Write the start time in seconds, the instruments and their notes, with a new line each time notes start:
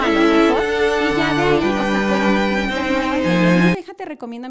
0.00 cello C#4, viola E4, violin A4 E5
0.55 viola D4, cello D4, violin F#5
1.10 cello D3
1.59 cello G3, violin B4 G5
2.69 cello C4, viola D#4, violin C5
3.23 cello F3, violin G#5